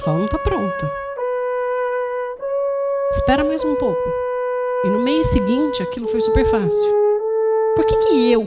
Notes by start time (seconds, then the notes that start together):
0.00 C#5
1.17 B4
2.39 C#5
3.58 B4
6.01 A4
6.60 G#4
7.19 A4